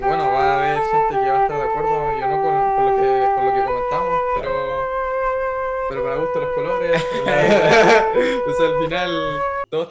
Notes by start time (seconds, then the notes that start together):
0.01 G4
0.74 A4
1.11 G4
1.49 A4
2.20 G4
3.67 B4
4.44 C5
5.94 B4
7.39 A4
8.14 B4
8.91 C#5